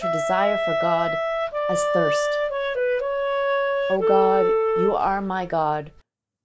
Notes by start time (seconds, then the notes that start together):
0.00 E5
1.51 D5
2.50 C#5
2.75 B4
3.00 C#5
3.99 A4